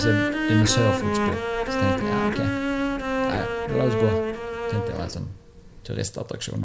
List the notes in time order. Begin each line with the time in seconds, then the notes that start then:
0.00 D4
0.32 D#4
0.68 C4
1.00 G#3
1.32 A#3
1.66 C4
1.99 G#3
2.34 C#4
2.99 C4
3.35 A#3
3.69 A3
4.34 A#3